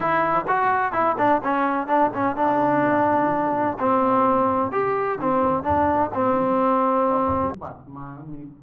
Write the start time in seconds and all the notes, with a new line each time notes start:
0.00 E4
0.47 F#4
0.92 E4
1.17 D4
1.43 C#4
1.87 D4
2.14 C#4
2.35 D4
3.79 C4
4.71 G4
5.20 C4
5.63 D4
6.14 C4